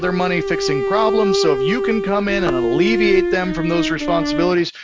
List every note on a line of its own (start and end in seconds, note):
0.00 2.26 G4
2.27 3.41 F4
3.41 3.97 D#4
3.98 4.53 D4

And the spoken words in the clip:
their money fixing problems so if you can come in and alleviate them from those responsibilities